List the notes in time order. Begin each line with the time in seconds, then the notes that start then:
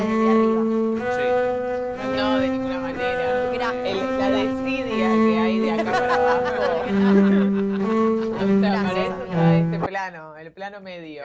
0.00 A3
0.98 B3
1.96 C4
2.95 B3
3.94 C4
4.90 A3
5.90 B3
6.86 G3
7.83 A3
8.37 G3
8.84 F#3
9.33 E3